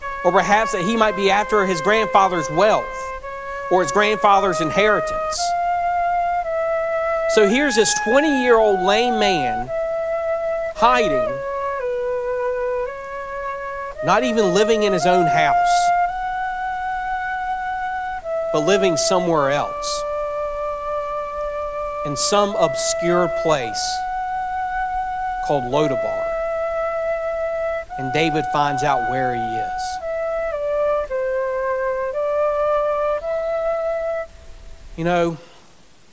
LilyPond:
\new Staff \with { instrumentName = "flute" } { \time 4/4 \tempo 4 = 56 cis''4 c''2 cis''4 | dis''4 f''4 e''4 gis''4 | fis''4 e''4 dis''8 cis''8 b'4 | cis''4 dis''4 f''4 fis''4~ |
fis''4 e''4 d''2~ | d''4 e''4 fis''2 | e''2 fis''2 | e''8 d''8 c''4 d''4 e''4 | }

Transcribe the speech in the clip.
or perhaps that he might be after his grandfather's wealth or his grandfather's inheritance. So here's this 20 year old lame man hiding, not even living in his own house, but living somewhere else in some obscure place called Lodabar. And David finds out where he is. You know,